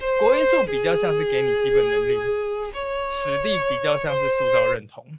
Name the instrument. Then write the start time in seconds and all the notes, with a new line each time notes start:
violin
0.00 C5
0.67 G#4
2.73 C#5
4.07 C5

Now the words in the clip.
国英数比较像是给你基本能力，史地比较像是塑造认同。